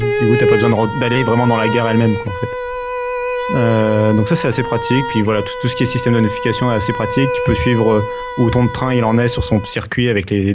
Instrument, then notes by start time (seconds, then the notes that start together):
violin
0.00 G#4
0.75 A#4
2.27 B4
4.49 A#4
5.26 B4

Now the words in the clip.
du coup t'as pas besoin d'aller vraiment dans la gare elle-même, quoi, en fait. Euh, donc ça c'est assez pratique. Puis voilà, tout, tout ce qui est système de notification est assez pratique. Tu peux suivre euh, où ton train il en est sur son circuit avec les